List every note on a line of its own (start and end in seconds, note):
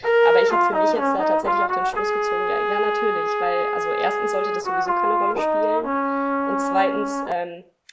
0.04 0.50 A#4
0.50 0.73 F4
0.73 0.97 D#4
0.97 1.19 C#4
1.19 1.43 D#4
1.46 1.69 F4
1.69 1.93 F#4
1.95 4.63 G#4
4.64 4.87 F#4
4.87 5.36 F4
5.37 5.83 D#4
5.83 7.29 C#4